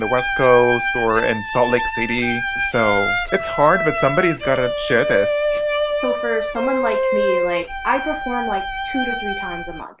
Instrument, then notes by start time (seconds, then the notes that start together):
violin
0.00 G5
1.09 A5
2.21 G5
2.72 F5
3.27 E5
4.40 D5
6.55 C5
7.67 G5